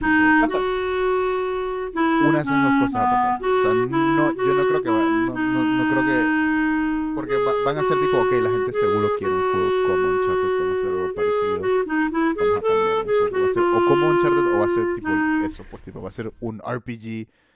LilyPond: \new Staff \with { instrumentName = "clarinet" } { \time 4/4 \tempo 4 = 124 dis'4 fis'2. | e'4 cis'4 b4 fis'4 | e'4 fis'4 e'4 dis'4~ | dis'2. gis'4 |
fis'2 gis'4 fis'4~ | fis'2. gis'4 | fis'8 dis'8 e'8 gis'8 a'4 gis'8 fis'8 | f'2. dis'4 | }